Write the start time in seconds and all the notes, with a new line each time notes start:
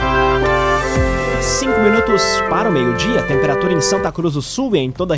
0.00 C3 E4 G4 C5
0.42 F4 D5
0.80 C4 G4 C5 E5
1.23 B3
1.63 A3 A4 F5
2.06 G3 E5
2.46 F3 D5
3.27 G3 G4 B4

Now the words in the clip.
5 minutos para o meio-dia, temperatura em Santa Cruz do Sul e em toda a